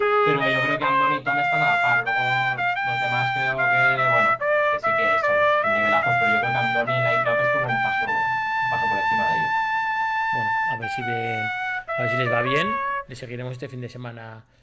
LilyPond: \new Staff \with { instrumentName = "trumpet" } { \time 4/4 \tempo 4 = 147 gis'4 dis''4 c''4 f''4~ | f''4 g''4~ g''16 f''8 g''4~ g''16~ | g''8. f''4 e''4 d''4 e''16~ | e''8. d''4 e''4 f''4 g''16~ |
g''8. e''4 d''4 g''4 a''16~ | a''1~ | a''2~ a''8 g''8 fis''4~ | fis''4 e''4 d''8 cis''4. | }